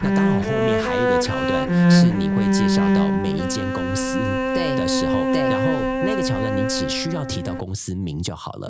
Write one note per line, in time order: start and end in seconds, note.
0.01 0.43 G3
0.43 0.84 A3
0.84 1.26 B3
1.27 1.68 C4
1.68 2.10 F3
2.13 3.38 G3
3.38 7.60 C4